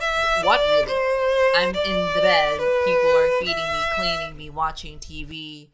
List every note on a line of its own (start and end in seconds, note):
0.00 0.42 E5
0.42 0.85 D5
0.87 1.73 C5
1.73 2.58 D5
2.58 3.44 B4
3.46 4.31 E5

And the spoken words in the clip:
what really? I'm in the bed people are feeding me cleaning me watching tv